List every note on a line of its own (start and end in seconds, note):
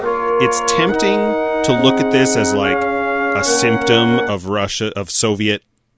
0.00 0.86 A#3
0.00 0.89 F4
0.00 1.74 A#4
0.00 0.88 C#5
0.88 1.74 D#4
0.88 2.59 D#4
0.88 2.59 F#5
1.75 2.61 C4
1.75 3.46 G#4
2.59 4.30 C#4
2.59 3.45 C#4
2.59 3.46 F5
3.45 4.30 A#3
3.45 4.30 A#4
3.45 4.30 F#5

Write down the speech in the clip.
it's tempting to look at this as like a symptom of Russia of Soviet,